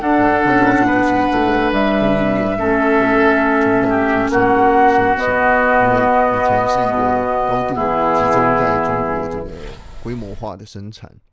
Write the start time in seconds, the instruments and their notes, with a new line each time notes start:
0.00 bassoon D4, clarinet D4, oboe A4, flute F#5
0.44 bassoon C#4
0.85 bassoon B3, oboe B4
1.31 bassoon A3
1.72 bassoon G3, flute E5
2.58 bassoon A3, clarinet C#4, oboe A4
3.89 oboe G4
4.29 bassoon A#3, oboe F#4, flute F#5
5.15 clarinet B3, bassoon B3, flute D#5
6.89 bassoon B2
7.74 bassoon E3, oboe E4, flute G#4